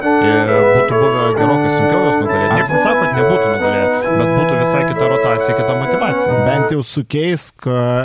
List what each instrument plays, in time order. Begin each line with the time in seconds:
0.00 tuba D4, trombone D4, horn A4, trumpet F#5
0.45 tuba G#3, trombone B3, horn B4, trumpet E5
0.88 tuba A3, trombone E4, horn A4, trumpet C#5
1.36 tuba D3, trombone D4, trumpet F#5
1.81 tuba D4
2.24 tuba C#4, trombone E4, trumpet A5
2.69 tuba B3, trombone D4, horn B4, trumpet G#5
2.92 trombone E4
3.13 tuba A3, horn C#5, trumpet F#5
3.58 tuba B3, trombone D#4, horn B4
4.01 tuba E3, trombone E4, trumpet G#5
4.94 tuba A3, horn C#5, trumpet E5
5.39 trumpet F#5
5.85 tuba B3, horn B4
6.06 trombone C#4
6.28 tuba B2, trombone D#4
6.52 horn A4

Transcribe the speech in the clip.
būtų buvę gerokai sunkiau jos nugalėti. Ar- Niekas nesako, kad nebūtų nugalėję, bet būtų visai kita rotacija, kita motivacija. Bent jau sukeisk e,